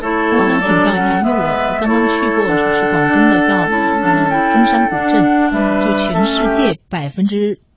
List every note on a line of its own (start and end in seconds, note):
0.00 0.61 A3
0.00 0.63 E4
0.00 1.23 A4
0.00 0.60 C#5
0.60 1.22 F#3
0.60 0.94 D4
0.60 0.91 D5
0.93 1.20 C#4
0.93 1.23 F#5
1.20 1.84 G#3
1.20 1.81 B3
1.20 1.81 B4
1.20 1.84 E5
1.81 2.45 A3
1.81 2.45 E4
1.81 5.48 A4
1.81 2.46 C#5
2.45 3.07 D3
2.45 3.67 D4
2.45 3.68 F#5
3.07 3.68 D4
3.68 4.90 C#4
3.68 3.98 E4
3.68 4.30 A5
3.98 4.29 D4
4.29 4.90 E4
4.29 4.89 G5
4.89 5.51 D4
4.89 6.13 D4
4.89 5.50 F#5
5.51 6.12 G3
5.51 6.13 B4
5.51 6.73 E5
6.12 6.73 A3
6.12 6.73 C#4
6.12 6.43 A4
6.43 6.73 G4